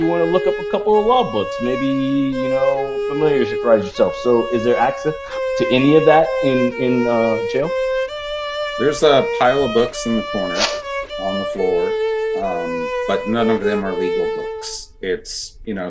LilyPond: \new Staff \with { instrumentName = "violin" } { \time 4/4 \tempo 4 = 130 gis'2 cis''2~ | cis''4 c''4 gis'2~ | gis'8 cis''2. c''8~ | c''8 cis''4 c''4 ais'4.~ |
ais'8 c''4 d''2 ais'8~ | ais'8 dis''4 d''2 cis''8 | d''4 a'2 b'4~ | b'4 a'8 gis'8 a'2 | }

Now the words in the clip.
you want to look up a couple of law books, maybe you know familiarize yourself. So, is there access to any of that in in uh, jail? There's a pile of books in the corner on the floor, um, but none of them are legal books. It's you know